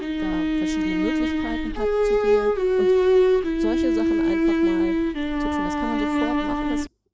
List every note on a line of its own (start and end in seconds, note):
0.00 1.71 D#4
1.75 2.56 G#4
2.56 3.42 F#4
3.43 5.14 E4
5.14 6.86 D4